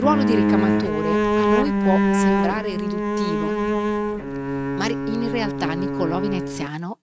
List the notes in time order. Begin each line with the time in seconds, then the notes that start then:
0.01 G#2
0.85 G#3
1.65 G3
2.52 G#3
4.20 C#3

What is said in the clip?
ruolo di ricamatore a noi può sembrare riduttivo, ma in realtà Niccolò Veneziano